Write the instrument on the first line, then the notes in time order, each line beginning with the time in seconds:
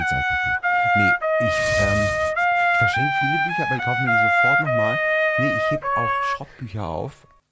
trumpet
0.00 F#5
0.62 F5
1.21 D#5
2.35 F5
2.93 G5
3.49 G#5
3.78 F#5
4.06 F5
4.65 D#5
5.82 C#5